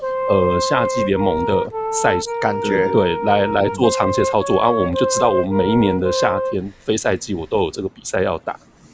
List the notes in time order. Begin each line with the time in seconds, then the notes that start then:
0.00 C5
1.11 A#4
1.69 A4
2.24 A#4
3.80 C5
4.36 C#5
4.91 C5
5.46 A#4
6.01 C5